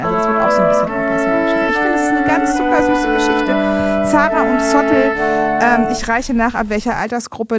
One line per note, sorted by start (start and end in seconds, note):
0.00 1.28 A3
0.00 0.42 A3
0.00 0.87 E4
0.00 0.43 C#5
0.42 0.85 B3
0.42 0.84 D5
0.84 1.72 C#4
0.84 2.54 A4
0.84 1.70 E5
1.28 1.69 E4
1.69 4.27 D4
1.69 2.13 D4
1.69 3.43 F#5
2.13 2.56 C#4
2.54 2.99 B3
2.54 4.26 B4
3.01 3.44 A3
3.43 4.30 G3
3.43 5.14 E5
4.28 5.13 A3
4.28 5.15 C#4
4.28 6.00 A4
5.13 5.99 D3
5.13 6.01 A3
5.13 5.99 F#5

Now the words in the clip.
Also das wird auch so ein bisschen en passant angeschnitten. Ich finde, es ist eine ganz zuckersüße Geschichte. Zara und Zottel, ähm, ich reiche nach, ab welcher Altersgruppe